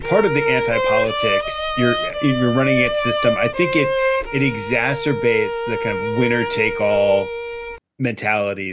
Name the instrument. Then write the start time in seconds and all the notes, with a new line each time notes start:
violin
0.02 A#4
0.71 C5
1.07 D5
1.41 D#5
2.12 D5
3.53 C5
4.24 A#4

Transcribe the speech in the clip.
part of the anti-politics you're you're running its system i think it it exacerbates the kind of winner take all mentality